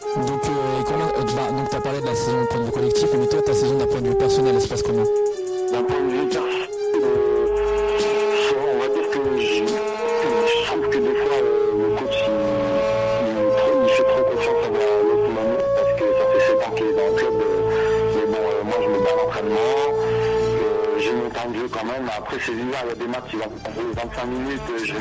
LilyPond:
\new Staff \with { instrumentName = "horn" } { \time 4/4 \tempo 4 = 90 gis'2. ais'4 | gis'2 g'4 gis'4 | fis'2 gis'2~ | gis'2. ais'4 |
gis'2 cis''2 | c''4. ais'8 gis'4 cis''4 | c''4 a'2. | b'4 a'2. | }